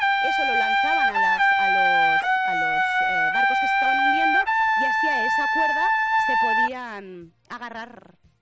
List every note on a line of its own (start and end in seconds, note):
0.00 1.11 G5
1.14 1.38 A5
1.38 2.22 G5
2.22 3.33 F#5
3.33 4.44 G5
4.46 6.68 A5